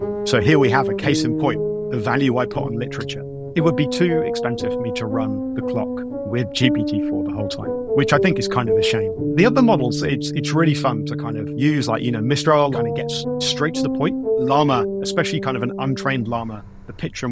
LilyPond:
\new Staff \with { instrumentName = "tuba" } { \time 4/4 \tempo 4 = 118 gis4 g4 dis4 gis4~ | gis4 cis2 b4 | ais4 b4 c'4 b4 | cis'4 d'4. cis'8 b8 a8 |
g4 a4 d2~ | d1~ | d4 ais4 b4 c'4 | a4 g2. | }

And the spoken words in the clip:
So here we have a case in point, the value I put on literature. It would be too expensive for me to run the clock with GPT-4 the whole time, which I think is kind of a shame. The other models, it's it's really fun to kind of use, like, you know, Mistral kind of gets straight to the point. Llama, especially kind of an untrained llama, the picture in